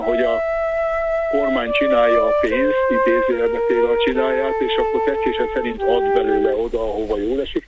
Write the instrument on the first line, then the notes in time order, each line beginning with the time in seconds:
flute
0.00 E5
1.65 D5
2.50 C5
3.31 A#4
4.13 A4
5.77 G4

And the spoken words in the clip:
hogy a kormány csinálja a pénzt, idézőjelbe téve a csinálját, és akkor tetszése szerint ad belőle oda, ahova jól esik